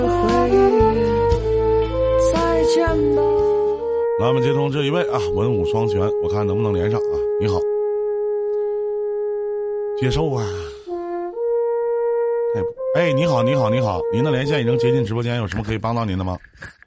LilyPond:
\new Staff \with { instrumentName = "horn" } { \time 4/4 \tempo 4 = 127 f'4 g'8 a'8 ais'4 a'4 | c''4 ais'4 gis'2 | ais'2 gis'2~ | gis'1~ |
gis'1~ | gis'2. f'4 | ais'2. c''4~ | c''4. ais'4 a'8 ais'4 | }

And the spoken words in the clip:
的回忆。再见吧。来，我们接通这一位啊，文武双全，我看能不能连上啊？你好，接受啊。他也不，哎，你好，你好，你好，您的连线已经接进直播间，有什么可以帮到您的吗？